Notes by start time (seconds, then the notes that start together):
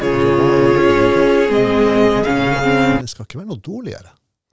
0.00 C#3 F4 G#4 C#5
0.76 C#4
1.48 G#3 C4 D#5
2.24 C#3 C#4 F5
2.62 C4